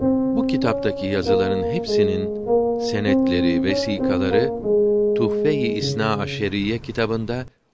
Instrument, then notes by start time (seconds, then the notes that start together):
tuba
0.00 C4
0.61 C#4
1.25 A#3
1.86 G#3
2.46 A#3
3.05 C4
3.67 C#4
3.99 C4
4.30 A#3
4.62 G#3
5.81 C#3